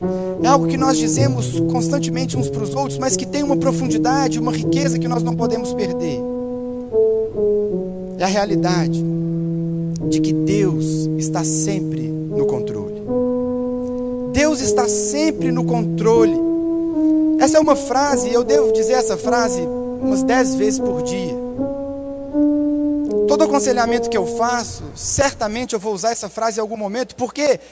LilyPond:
\new Staff \with { instrumentName = "tuba" } { \time 4/4 \tempo 4 = 78 fis8 e8 dis8 b,8 e4 cis4 | fis8 e8 dis4 e4 b4~ | b4 a8 gis8 fis4 e4~ | e4 dis2. |
gis4 b2 gis4 | e4 e'4 dis'4 cis'8 b8 | a4 b4 c'4 b4 | cis'4 d'4 gis4 ais4 | }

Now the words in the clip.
É algo que nós dizemos constantemente uns para os outros, mas que tem uma profundidade, uma riqueza que nós não podemos perder. É a realidade de que Deus está sempre no controle. Deus está sempre no controle. Essa é uma frase, eu devo dizer essa frase umas dez vezes por dia. Todo aconselhamento que eu faço, certamente eu vou usar essa frase em algum momento, porque